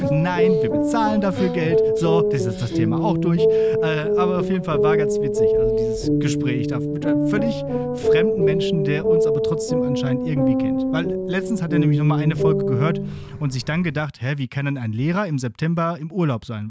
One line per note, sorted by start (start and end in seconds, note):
0.00 0.33 C#4
0.36 0.69 A3
0.70 1.03 D4
1.03 1.36 C#4
1.36 1.69 B3
1.69 2.02 A3
2.04 2.37 G#3
2.37 2.70 F#3
2.71 3.36 E3
3.36 4.02 A3
4.02 4.35 G#3
4.37 4.71 F#3
4.72 5.34 G#3
5.34 6.01 A3
6.03 7.01 D3
7.01 7.35 D4
7.36 7.68 C#4
7.68 8.02 B3
8.03 8.36 A3
8.38 9.02 G3
9.02 9.68 A3
9.68 10.35 B3
10.36 11.02 C4
11.02 11.68 F#3
11.68 12.35 D3
12.38 13.05 G3